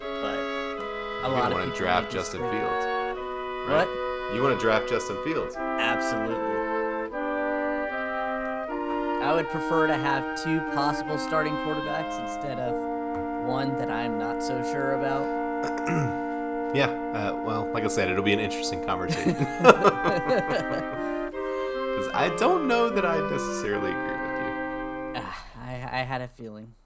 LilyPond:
<<
  \new Staff \with { instrumentName = "flute" } { \time 4/4 \tempo 4 = 76 e''2. fis''4 | dis''2. e''4 | c''4 d''4 dis''4 ais''4 | g''2. f''4~ |
f''1~ | f''1~ | f''4 g''4 dis''4 c''4 | d''2 c''2 | }
  \new Staff \with { instrumentName = "oboe" } { \time 4/4 cis''4 b'2 cis''4 | b'2. g'4 | a'4 g'2 ais'4~ | ais'2 c''2 |
ais'1~ | ais'1~ | ais'8 gis'8 g'2 c''4~ | c''4 b'4 g'2 | }
  \new Staff \with { instrumentName = "clarinet" } { \time 4/4 gis'2. fis'4~ | fis'2. e'4~ | e'4 d'4 c'4 f'4 | dis'1 |
d'1~ | d'1~ | d'2 dis'8 f'8 g'4 | gis'4 g'8 f'8 dis'2 | }
  \new Staff \with { instrumentName = "bassoon" } { \time 4/4 cis'4 gis2 ais4 | b2. c'4 | a4 b4 c'4 d'4 | dis'4. d'8 c'4 gis4 |
ais1~ | ais1~ | ais4 b4 c'8 d'8 dis'8 c'8 | f4 g4 c2 | }
>>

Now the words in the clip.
but a You're lot of want to draft Justin disagree. Fields. Right? What? You want to draft Justin Fields. Absolutely. I would prefer to have two possible starting quarterbacks instead of one that I'm not so sure about. Yeah. Uh, well, like I said, it'll be an interesting conversation. Because I don't know that I necessarily agree with you. Ah, I, I had a feeling.